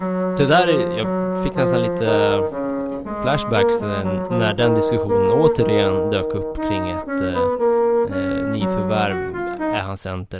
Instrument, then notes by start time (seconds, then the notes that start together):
bassoon
0.00 F#3
0.50 F3
1.02 F#3
1.54 F3
2.04 D#3
2.50 C#3
3.04 G#3
3.54 A#3
3.79 G#3
4.03 F#3
4.28 F3
4.57 D#3
5.07 A#3
5.56 D#3
6.56 D#4
7.06 C#4
7.33 B3
7.57 A#3
8.08 C#4
8.59 F#3
9.08 F#4
9.33 F4
9.58 D#4